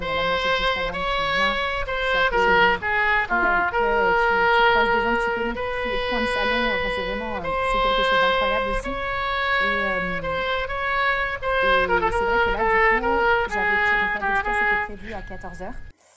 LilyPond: \new Staff \with { instrumentName = "oboe" } { \time 4/4 \tempo 4 = 129 c''2 cis''2 | c''4 ais'4 gis'4 f'4 | ais'1 | b'1 |
c''2. cis''4~ | cis''2 c''4 cis''4~ | cis''8 c''4 ais'16 a'16 ais'4 a'4 | ais'4 gis'4. g'8 gis'4 | }